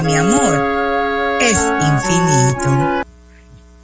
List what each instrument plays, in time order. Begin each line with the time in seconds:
0.00 bassoon C#4, clarinet G#4, oboe C#5, flute F5
1.50 bassoon A3, clarinet C#4, flute F#5
1.77 bassoon G#3
2.01 bassoon F#3, clarinet F#4, flute A5
2.54 bassoon C#4, clarinet F4, flute G#5
2.79 oboe B4